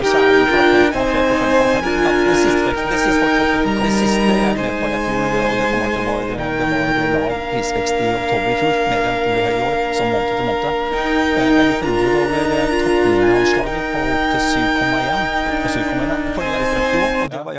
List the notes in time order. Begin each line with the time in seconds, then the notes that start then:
0.00 D#4 G4 A#4 G5
0.49 D4 F4
0.90 C4 D#4 C5 G#5
1.81 D4 F4 A#4
2.74 D#4 G5
3.64 G3 A#5
4.55 G#3 C5 G#5
6.37 D#3 A#4 G5
7.28 A#3 D4 F5
10.91 D#4 G5
11.81 D4 F4 A#5
12.30 D#4
12.71 F4
13.21 G#5
13.63 D#4 G5
15.48 D4
16.37 C4 C5 G#5